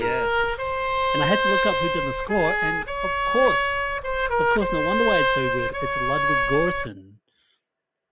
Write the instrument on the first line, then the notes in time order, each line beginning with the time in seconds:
oboe
0.00 A#4
0.57 C5
2.28 G#4
2.86 C#5
4.03 C5
4.29 A#4
4.60 C5
5.72 C#5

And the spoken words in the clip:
is yeah. and I had to look up who did the score, and of course, of course, no wonder why it's so good. It's Ludwig Göransson.